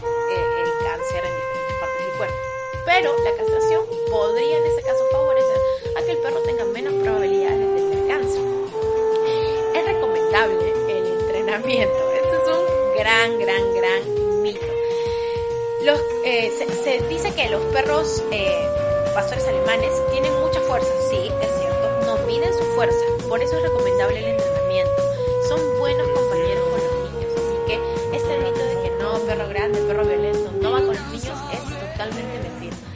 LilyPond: \new Staff \with { instrumentName = "horn" } { \time 4/4 \tempo 4 = 62 ais'4 c''2 ais'8 a'8 | ais'4 c''4 ais'4 g'4~ | g'4 a'2. | c''4. ais'4 gis'8 ais'4~ |
ais'2 a'4 d''4 | c''2 cis''4 ais'4 | b'4 cis''4 b'2 | ais'2~ ais'8 gis'4 g'8 | }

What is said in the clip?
eh, el cáncer en diferentes partes del cuerpo pero la castración podría en ese caso favorecer a que el perro tenga menos probabilidades de tener cáncer es recomendable el entrenamiento. Esto es un gran, gran, gran mito. Los, eh, se, dice que los perros eh, pastores alemanes tienen mucha fuerza, sí, es cierto, no miden su fuerza, por eso es recomendable el entrenamiento. Son buenos compañeros con los niños, así que este mito de que no, perro grande, perro violento, no va con los niños es totalmente mentira.